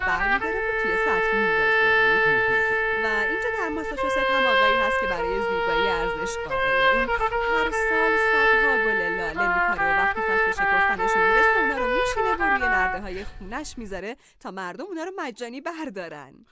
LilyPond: \new Staff \with { instrumentName = "oboe" } { \time 4/4 \tempo 4 = 148 fis'8 g'8 a'2.~ | a'1~ | a'4.~ a'16 c''2~ c''16~ | c''8. ais'2.~ ais'16 |
c''4. ais'16 a'16 ais'4 a'4~ | a'2. f'4 | g'4 a'4 g'4 a'4~ | a'4 b'4 a'8 g'8 fis'4 | }